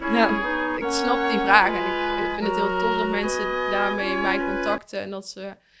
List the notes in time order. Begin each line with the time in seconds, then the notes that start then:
0.00 C#4 E4 G#4 C#5
0.40 B3 D#4
0.79 A#3 C#4 C#5 F#5
1.59 G#3 F4 B4 G#5
2.40 F#3 F#4 A#4 A#5
3.20 B3 D#5 G#5
3.96 C#4 F4 C#5
4.39 B4